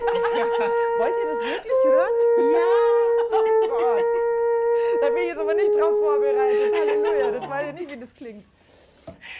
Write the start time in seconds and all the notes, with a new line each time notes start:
0.00 A#4
1.68 C5
2.06 A#4
3.29 A4
3.68 A#4
5.36 G#4